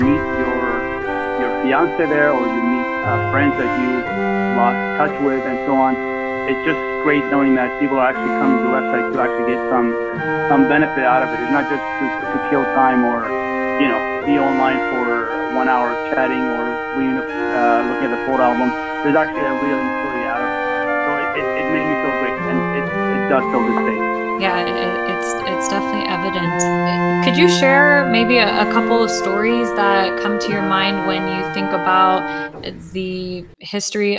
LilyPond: <<
  \new Staff \with { instrumentName = "trumpet" } { \time 4/4 \tempo 4 = 59 c''4 g''2 f''4~ | f''4 e''2. | f''4 d''4 g''2~ | g''4 dis''4 f''4 g''4~ |
g''4 gis''4 g''4 gis''4 | g''8 f''8 dis''4 d''4 c''4 | g''2 a''4. f''8~ | f''4 d''4 g''2 | }
  \new Staff \with { instrumentName = "trumpet" } { \time 4/4 g'2 c''2 | b'4 c''2.~ | c''4 ais'2~ ais'8 c''8 | d''4 c''4 ais'2~ |
ais'2. c''4 | d''4 c''4. b'8 c''4 | d''4 c''2.~ | c''4 ais'2. | }
  \new Staff \with { instrumentName = "saxophone" } { \time 4/4 e'4 d'4 e'4 f'4 | g'1 | f'2 dis'2 | d'4 g'4 f'4 dis'4~ |
dis'4 f'4 dis'2 | d'4 g'4 gis'8 g'4 f'8~ | f'4 e'4 f'2~ | f'2 dis'4 d'4 | }
  \new Staff \with { instrumentName = "double bass" } { \time 4/4 c'4 b4 c'4 gis,8 d'8 | g4 c'2. | a4 ais4 dis4 dis'4 | b4 c'4 d'4 dis'4~ |
dis'4 d'4 dis'4 c'4 | b4 c'4 f8 g8 a4 | ais4 c'4 f2 | a4 ais4 dis2 | }
>>